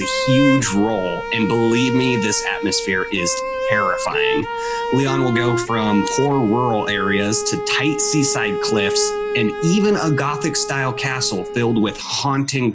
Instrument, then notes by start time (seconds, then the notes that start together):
violin
0.00 C5
0.62 A#4
3.16 C5
4.12 A4
4.42 A#4
5.06 F4
5.67 A#4
6.31 G#4